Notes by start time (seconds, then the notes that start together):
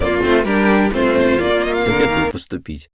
0.00 A#3 F4 D5
0.21 A3 C4 C5
0.43 G3 D4 G4 A#4
0.91 A3 C4 F4 C5
1.38 A#3 D5
1.62 D#5
1.72 F5
1.88 D3 A#4
2.07 D#3